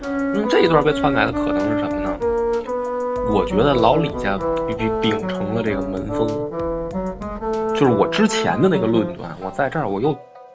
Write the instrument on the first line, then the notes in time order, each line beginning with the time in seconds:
bassoon
0.00 C#4
0.42 B3
0.86 C#4
1.31 D4
2.18 A#3
2.64 B3
3.49 F#3
3.69 E3
3.90 D3
4.11 B2
4.37 E3
4.77 A3
5.21 F#3
5.65 C#3
6.06 D3
6.50 E3
6.92 F#3
7.19 G#3
7.39 A3
7.82 E3
8.26 A3
8.48 G#3
8.72 F#3
8.92 F3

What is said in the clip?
那么这一段被篡改的可能是什么呢？我觉得老李家秉秉秉承了这个门风，就是我之前的那个论断，我在这儿我又